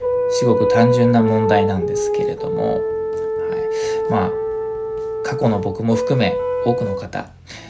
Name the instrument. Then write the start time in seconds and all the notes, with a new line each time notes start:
horn
0.00 B4
1.16 A4
1.77 G#4
2.36 A4
5.88 B4